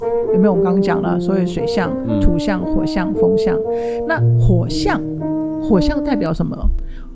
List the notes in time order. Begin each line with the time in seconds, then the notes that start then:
0.01 A#3
0.26 A3
0.53 G3
1.04 F3
1.57 A#3
1.84 C4
2.07 D4
2.62 D#4
3.14 A3
3.64 A#3
4.16 A#2
4.66 D#3
5.20 D#4
5.73 D4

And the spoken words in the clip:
有没有？我们刚刚讲了，所谓水象、嗯、土象、火象、风象。那火象，火象代表什么？